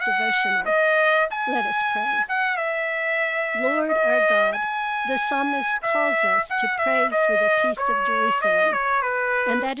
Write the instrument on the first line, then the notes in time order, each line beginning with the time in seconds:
trumpet
0.00 F#5
0.65 D#5
1.30 G#5
2.28 F#5
2.57 E5
3.88 D#5
4.52 G#5
5.82 E5
6.49 F#5
6.78 E5
7.11 D#5
7.77 C#5
8.41 D#5
8.72 C#5
9.01 B4